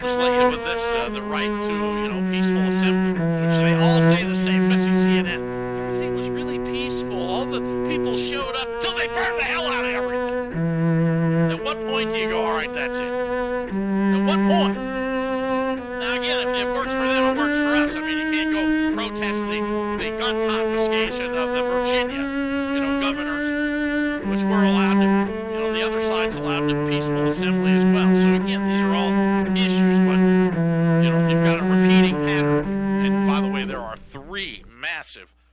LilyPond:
\new Staff \with { instrumentName = "cello" } { \time 4/4 \tempo 4 = 57 b8 ais8 gis4 fis4 e4 | fis4 b,2. | ais4 b4 e4 a4 | b4 g4 c'4 b4 |
c'8 d'8 dis'4 gis4 a4 | b4 cis'4 d'4 g4 | a4 d4 fis4 g4 | fis4 e4 fis8 d8 g4 | }